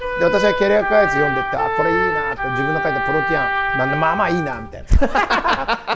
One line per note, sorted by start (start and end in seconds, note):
0.00 0.79 B4
0.80 1.56 G4
1.56 2.35 A4
2.37 4.74 G4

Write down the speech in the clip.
で、私はキャリア開発読んでって、あ、これいいなって自分の書いたプロティアン、なんでまあまあいいな、みたいな。